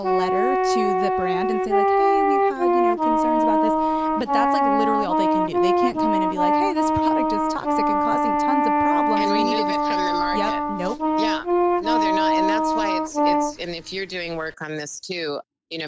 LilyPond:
\new Staff \with { instrumentName = "saxophone" } { \time 4/4 \tempo 4 = 142 fis'1 | g'2 f'4 dis'4~ | dis'2 cis'2 | dis'4 f'4 dis'4 d'4 |
dis'2 d'2~ | d'1~ | d'2 dis'4 f'4 | dis'2. d'4 | }